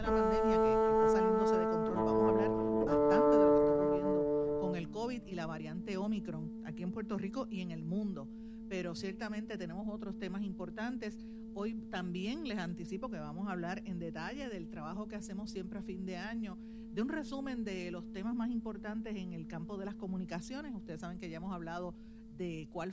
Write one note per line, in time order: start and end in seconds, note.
0.04 1.92 A3
1.92 2.86 A2
2.86 4.74 D3
4.74 22.84 A3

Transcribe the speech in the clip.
la pandemia que, que está saliéndose de control. Vamos a hablar bastante de lo que está ocurriendo con el COVID y la variante Omicron aquí en Puerto Rico y en el mundo pero ciertamente tenemos otros temas importantes. Hoy también les anticipo que vamos a hablar en detalle del trabajo que hacemos siempre a fin de año, de un resumen de los temas más importantes en el campo de las comunicaciones. Ustedes saben que ya hemos hablado de cuál